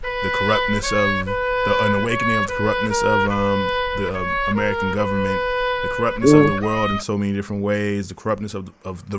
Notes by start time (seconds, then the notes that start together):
0.03 B4
0.82 C#5
1.26 B4
2.08 C#5
2.48 B4
2.89 A#4
3.29 B4
4.13 C#5
4.55 A#4
4.97 B4
6.20 C#5
6.61 D#5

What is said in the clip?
the corruptness of the an awakening of the corruptness of um, the um, American government, the corruptness of the world in so many different ways, the corruptness of of the